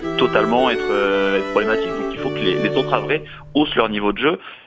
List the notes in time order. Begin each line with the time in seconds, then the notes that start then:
0.00 E3 E4 G4 E5
0.53 A3 D4 F#4 F#5
1.08 G3 B4 E5
1.60 A3 C#4 A4
1.88 G4
2.15 D3 A3 F#4 D5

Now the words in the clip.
totalement être, euh, problématique. Donc il faut que les, les autres avrais haussent leur niveau de jeu.